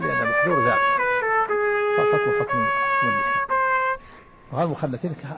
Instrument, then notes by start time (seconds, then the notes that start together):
trumpet
0.00 C#5
0.23 D5
0.50 C#5
0.98 B4
1.22 A4
1.49 G#4
2.48 C#5
3.49 C5